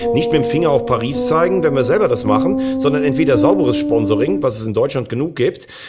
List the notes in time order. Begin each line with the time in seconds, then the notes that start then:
0.00 A#3
1.12 B3
2.23 C4
3.31 D4